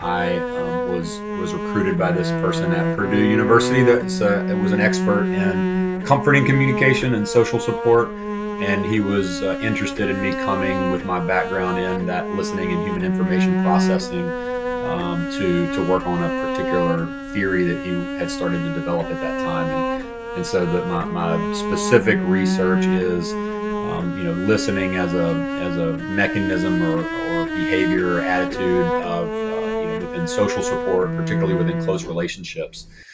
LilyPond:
\new Staff \with { instrumentName = "cello" } { \time 4/4 \tempo 4 = 60 b4 gis4 e4 b,4 | fis2 gis4 ais4 | gis4 cis'4 c'4 ais4 | gis4 fis4 b4 cis'4 |
c'4 cis'2 c'4 | ais4 gis4 fis4 gis4 | cis'2 dis'4 e'8 dis'8 | cis'8 b8 a4 b4 e4 | }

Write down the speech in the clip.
I um, was was recruited by this person at Purdue University that uh, was an expert in comforting communication and social support, and he was uh, interested in me coming with my background in that listening and human information processing. Um, to to work on a particular theory that he had started to develop at that time, and And so that my, my specific research is, um, you know, listening as a as a mechanism or or behavior or attitude of uh, you know within social support, particularly within close relationships.